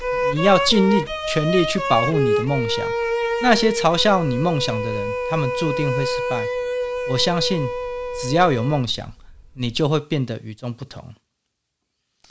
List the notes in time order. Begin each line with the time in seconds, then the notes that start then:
0.00 B4
0.35 C#5
0.70 A#4
1.06 D#5
1.76 C#5
2.12 G#4
2.46 A#4
3.90 B4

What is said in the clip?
你要尽力全力去保护你的梦想。那些嘲笑你梦想的人，他们注定会失败。我相信，只要有梦想，你就会变得与众不同。